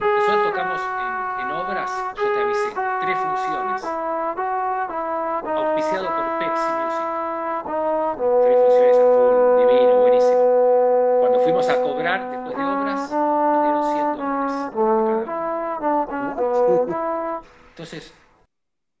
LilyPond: \new Staff \with { instrumentName = "trombone" } { \time 4/4 \tempo 4 = 110 gis'4 fis'2. | gis'4 fis'2 e'4 | fis'4 e'4 dis'4 e'4~ | e'2 dis'4 b4~ |
b1~ | b2. cis'4 | d'2 cis'4 a4 | e'4 d'8 cis'8 b4 e'4 | }